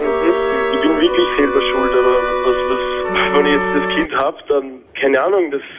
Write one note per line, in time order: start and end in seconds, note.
0.00 1.06 A#3
0.00 1.02 G4
0.00 1.03 C#5
0.00 1.02 E5
1.02 3.08 B3
1.02 4.06 F#4
1.02 3.03 B4
1.02 4.06 D5
3.03 4.06 F#3
3.03 4.05 A4